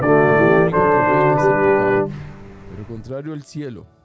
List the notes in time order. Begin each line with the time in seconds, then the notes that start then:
0.00 D3 A3 F#4 D5
0.35 E3 G4
0.70 F#3 D4 A4 C5
1.04 D3 F#4
1.36 G3 G4 B4